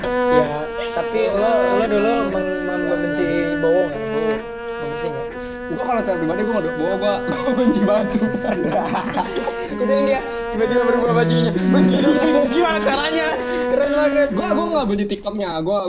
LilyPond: \new Staff \with { instrumentName = "cello" } { \time 4/4 \tempo 4 = 130 b4 ais2 b4 | cis'4 d'2.~ | d'8 a4 ais2 b8~ | b1~ |
b1 | ais4 gis4 ais4 b4 | e4 fis4 b4 ais8 gis8 | ais4 b4 cis'4 gis4 | }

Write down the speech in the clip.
ya tapi lo lo dulu mem- membenci bowo nggak? Bowo membenci nggak? Gua kalau secara pribadi gua nggak bawa gua gua benci banget sumpah. itu yang dia tiba-tiba berubah bajunya. Bus gitu. gimana caranya? Keren banget. Gua gua nggak benci TikToknya, gua